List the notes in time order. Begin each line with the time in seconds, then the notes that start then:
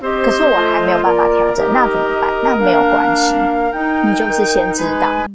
0.00 C4 G4 C5 D#5
0.53 A3 F4
1.03 A#3 A#4 D5
1.54 D#3 G4 D#5
2.56 A#3 D4 F5
3.72 D#4 G5
4.26 D#3
4.76 G#3 B4 G#5